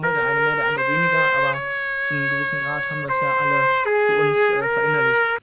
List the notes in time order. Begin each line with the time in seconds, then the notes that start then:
0.02 A#4
0.77 C5
1.53 C#5
3.08 C5
3.85 G#4
4.61 A#4